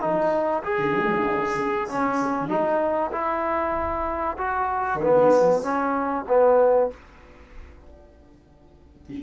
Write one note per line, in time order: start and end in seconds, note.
0.00 0.62 D#4
0.63 1.88 G#4
1.88 2.48 C#4
2.48 3.11 D#4
3.11 4.36 E4
4.37 5.00 F#4
5.00 5.62 B3
5.62 6.24 C#4
6.28 6.90 B3